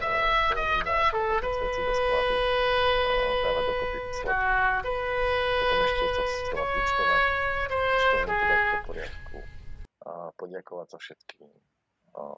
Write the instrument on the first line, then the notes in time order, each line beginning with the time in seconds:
oboe
0.00 E5
0.55 D#5
0.85 E5
1.12 A4
1.41 B4
4.26 F#4
4.84 B4
6.55 C#5
7.69 C5
8.27 G#4